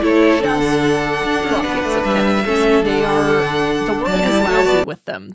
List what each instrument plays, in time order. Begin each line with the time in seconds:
0.00 cello A3, viola E4, violin A4 C#5
0.41 cello D3, viola D4, violin F#5
1.24 cello D4
1.43 cello C#4
1.62 cello B3, violin B4
1.83 cello A3
2.04 cello G3, violin E5
2.45 cello A3, viola C#4, violin A4
2.82 cello D3, viola D4, violin F#5
4.04 cello F#3, violin D5 A5
4.24 cello G3, viola E4
4.43 cello A3, viola F#4, violin C#5
4.65 cello B3, violin D5